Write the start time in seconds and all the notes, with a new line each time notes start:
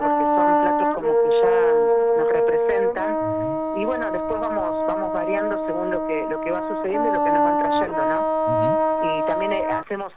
0.00 D4
0.98 A#3
2.95 D#4
6.89 D4
7.88 D#4